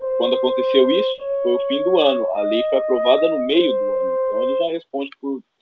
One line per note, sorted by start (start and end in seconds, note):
0.00 1.18 C5
1.18 2.34 C#5
2.34 3.52 D#5
3.52 4.68 C5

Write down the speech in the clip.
quando aconteceu isso, foi o fim do ano. A lei foi aprovada no meio do ano. Então ele já responde por